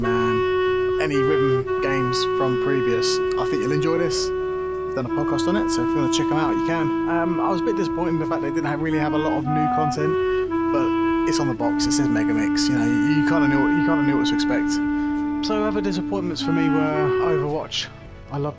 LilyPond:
\new Staff \with { instrumentName = "clarinet" } { \time 4/4 \tempo 4 = 110 fis'2 g'4 fis'4~ | fis'1~ | fis'4~ fis'16 e'2~ e'8.~ | e'1~ |
e'16 dis'4 b4 fis'4 e'8.~ | e'4~ e'16 d'2~ d'8.~ | d'1~ | d'2 cis'4 fis'4 | }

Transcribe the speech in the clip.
Man, any rhythm games from previous, I think you'll enjoy this. I've done a podcast on it, so if you want to check them out, you can. Um, I was a bit disappointed in the fact they didn't have, really have a lot of new content, but it's on the box. It says Megamix. You know, you, kind of knew you kind of knew what to expect. So other disappointments for me were Overwatch. I love